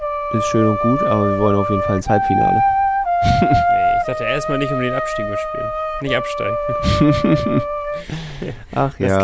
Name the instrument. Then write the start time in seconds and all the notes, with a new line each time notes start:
flute
0.00 D5
2.05 G5
3.05 F5
4.03 D#5
6.05 D5